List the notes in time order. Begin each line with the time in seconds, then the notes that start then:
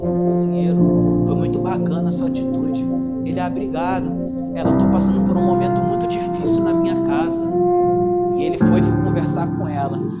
0.01 F3
2.14 C4
5.36 F4
6.44 E4
7.50 F4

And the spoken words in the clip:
para o cozinheiro. Foi muito bacana a sua atitude. Ele, ah, obrigado ela, estou passando por um momento muito difícil na minha casa. E ele foi conversar com ela.